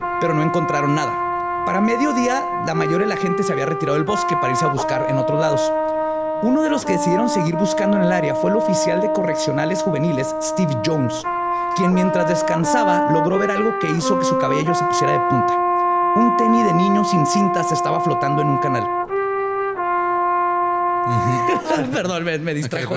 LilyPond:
\new Staff \with { instrumentName = "trombone" } { \time 4/4 \tempo 4 = 88 f'1 | g'2 f'4 dis'4~ | dis'2 d'4 dis'4~ | dis'1~ |
dis'8 f'4 dis'4 d'4 g'8~ | g'8 c'4 f'2~ f'8~ | f'1 | g'4 f'2~ f'8. dis'16 | }